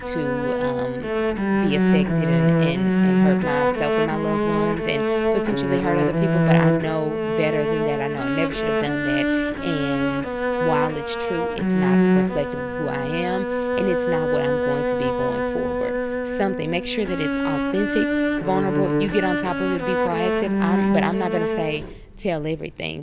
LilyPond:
\new Staff \with { instrumentName = "cello" } { \time 4/4 \tempo 4 = 88 b4. a8 g8 fis8 e4 | fis4 b8 a8 gis4 a4 | cis8 d8 e4 a2 | cis'8 a8 d'4 cis'4 b4 |
ais4 fis4 b2~ | b1~ | b4 cis'4 d'4 d4 | d'8 cis'8 b8 a8 g4 a4 | }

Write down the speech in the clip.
to um, be affected and, and, and hurt myself and my loved ones and potentially hurt other people. But I know better than that. I know I never should have done that. And while it's true, it's not reflective of who I am and it's not what I'm going to be going forward. Something, make sure that it's authentic, vulnerable. You get on top of it, be proactive. I'm but I'm not gonna say tell everything,